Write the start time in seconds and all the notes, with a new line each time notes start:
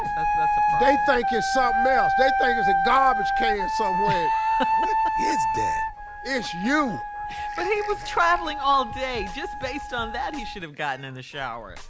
0.00 G#5
1.21 G5
3.57 A5
5.89 G#5